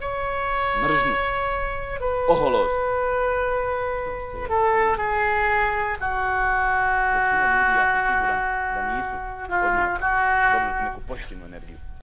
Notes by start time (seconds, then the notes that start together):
0.00 C#5
2.00 B4
4.48 A4
4.97 G#4
6.00 F#4
9.48 F4
10.00 F#4